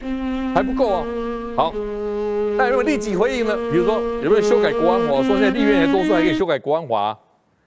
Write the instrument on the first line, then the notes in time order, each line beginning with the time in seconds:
viola
0.01 C4
0.86 A#3
1.71 G#3
3.41 A#3
4.27 G#3
4.69 A#3
5.14 C4
5.55 C#4
5.97 D#4